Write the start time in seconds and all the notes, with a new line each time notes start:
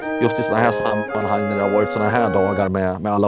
0.00 D#4 A#4 G5
0.53 G#3 C5 G#5
1.05 C#4 G#4 C#5 F5
1.61 B3
2.12 A#3 C#4 F#5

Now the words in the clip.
just i sådana här sammanhang när det har varit sådana här dagar med, med alla